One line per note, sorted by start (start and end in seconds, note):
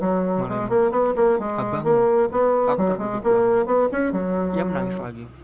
0.00 0.46 F#3
0.48 0.68 G#3
0.68 0.91 A#3
0.91 1.14 B3
1.16 1.38 A#3
1.38 1.83 G#3
1.83 2.29 A#3
2.31 2.77 B3
2.77 2.98 F#3
2.98 3.20 G#3
3.23 3.65 A#3
3.65 3.88 B3
3.91 4.12 C#4
4.12 5.03 F#3